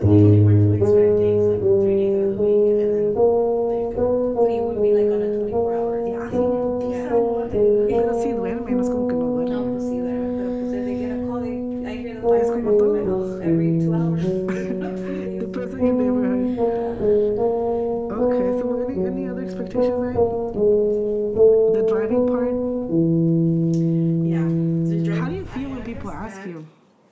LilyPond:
\new Staff \with { instrumentName = "tuba" } { \time 4/4 \tempo 4 = 76 gis,4 gis4 g4 gis4 | ais4 b8 ais8 gis4 ais4 | b4 ais8 gis8 ais4 b4~ | b2.~ b8 ais8 |
gis8 fis8 e4 fis2 | b4 ais8 gis8 ais4 b4 | fis4 b8 ais8 gis4 a4 | b4 e2. | }